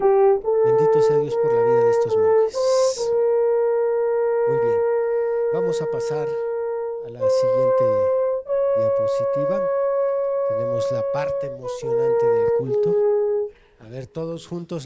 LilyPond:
\new Staff \with { instrumentName = "horn" } { \time 4/4 \tempo 4 = 142 g'4 a'2 ais'4~ | ais'4 a'4 c''4 ais'4~ | ais'1~ | ais'1~ |
ais'4 c''2. | cis''1~ | cis''2.~ cis''8 b'8 | ais'2 gis'2 | }